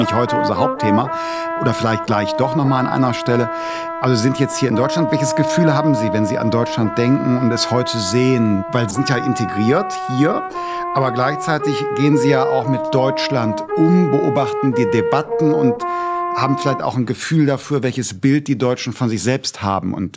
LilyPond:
\new Staff \with { instrumentName = "trombone" } { \time 4/4 \tempo 4 = 114 e'8 d'8 c'8 d'8 e'2 | dis'4 e'2.~ | e'4 dis'2.~ | dis'4 e'2.~ |
e'4 fis'2. | f'4 fis'4 gis'4 ais'4 | dis'2 gis'2 | ais'4 ais4 f'2 | }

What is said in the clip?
nicht heute unser Hauptthema. Oder vielleicht gleich doch nochmal an einer Stelle. Also sind jetzt hier in Deutschland. Welches Gefühl haben Sie, wenn Sie an Deutschland denken und es heute sehen? Weil Sie sind ja integriert hier, aber gleichzeitig gehen Sie ja auch mit Deutschland um, beobachten die Debatten und haben vielleicht auch ein Gefühl dafür, welches Bild die Deutschen von sich selbst haben und